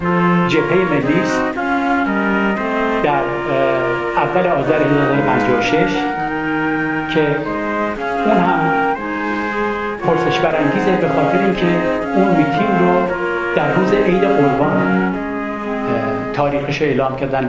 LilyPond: <<
  \new Staff \with { instrumentName = "flute" } { \time 4/4 \tempo 4 = 117 c''4 cis''4 dis''4 f''4 | dis''2 d''2~ | d''4 dis''4 f''4. fis''8~ | fis''16 g''2~ g''16 dis''4 f''8~ |
f''8 g''4 gis''2 fis''8~ | fis''8 gis''8 fis''8 f''4 dis''4 f''8~ | f''4. cis''4 dis''4 f''8~ | f''8 dis''8 f''16 fis''16 dis''2~ dis''8 | }
  \new Staff \with { instrumentName = "trumpet" } { \time 4/4 a'4 ais'4 gis'8 fis'8 f'4 | ais'4 c''4 ais'2~ | ais'4 fis'4 b'4 ais'4~ | ais'2~ ais'8 c''4 gis'8~ |
gis'8 ais'4 c''2 cis''8~ | cis''8 gis'2.~ gis'8 | ais'8 c''4 ais'4. gis'4~ | gis'8 ais'4 gis'2~ gis'8 | }
  \new Staff \with { instrumentName = "clarinet" } { \time 4/4 f'2 dis'4 cis'4~ | cis'4 c'4 f'2~ | f'4 dis'2 d'4 | dis'2.~ dis'8 cis'8~ |
cis'4. dis'4 gis'4 f'8~ | f'8 dis'4 cis'4 dis'4 cis'8~ | cis'8 c'4 f'4 dis'4 cis'8 | c'8 cis'2 c'4. | }
  \new Staff \with { instrumentName = "cello" } { \time 4/4 f4 ais4 c'4 cis'4 | g4 a4 ais2~ | ais4 b8 ais8 gis4 ais4 | dis2~ dis8 gis4 cis'8 |
c'8 ais4 gis2 ais8~ | ais8 c'4 cis'4 c'4 cis'8~ | cis'8 a4 ais4 c'4 cis'8~ | cis'8 fis4 gis2~ gis8 | }
>>